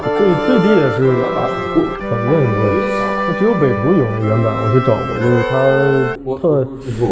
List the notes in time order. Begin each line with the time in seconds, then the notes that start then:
0.00 D3 A4 D5 F5
1.00 E3 G4 C5 E5
1.48 F3
1.99 G3 B4 D5
4.20 C4 C5 E5
5.19 B3 A4 F#5
5.67 A3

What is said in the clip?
最最低也是原版很贵，很贵很贵。那只有北图有那个原版，我去找过，就是它特